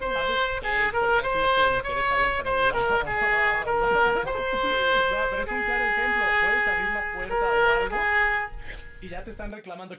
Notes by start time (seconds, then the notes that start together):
0.00 C5
0.63 G#4
0.93 A#4
1.22 C5
1.83 C#5
2.44 C5
2.73 A#4
3.06 G#4
3.65 A#4
4.25 C5
5.46 G#4
7.29 A#4
7.90 G#4